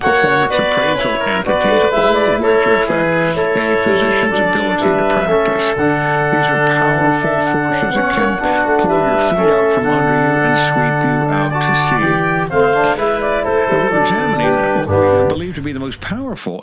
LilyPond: <<
  \new Staff \with { instrumentName = "clarinet" } { \time 4/4 \tempo 4 = 125 fis''4 d''4 cis''4 d''4 | e''8 d''8 cis''4 b'4 cis''4~ | cis''4 d''4 e''2 | fis''2. e''8 fis''8~ |
fis''2~ fis''8 e''4.~ | e''8 fis''2. g''8 | a''4 g''4 f''4 e''8 d''8 | c''4 d''4 b'4 g'4 | }
  \new Staff \with { instrumentName = "oboe" } { \time 4/4 cis''4 b'4. ais'8 b'4~ | b'4 a'4 gis'4 a'4~ | a'2 b'4 a'4~ | a'1~ |
a'8 cis''4 fis'4 b'4 a'8~ | a'1 | d''2 c''4 b'4 | a'2 g'4 d'4 | }
  \new Staff \with { instrumentName = "trombone" } { \time 4/4 fis'2 e'4 fis'4 | e'1~ | e'4 d'2 cis'4 | d'1~ |
d'8 cis'4 d'2 cis'8~ | cis'8 d'2.~ d'8 | fis'4 g'4 c'8 d'8 e'4~ | e'4 d'2 b4 | }
  \new Staff \with { instrumentName = "tuba" } { \time 4/4 ais4 b4 cis'4 b8 a8 | gis4 a4 e4 a4 | g4 fis4 g4 a4 | d2~ d8 d'4. |
cis'8 b8 ais8 b8 a8 g4 a8~ | a8 d2.~ d8~ | d4 e4 a4 gis4 | a8 g8 fis8 d8 g4 g,4 | }
>>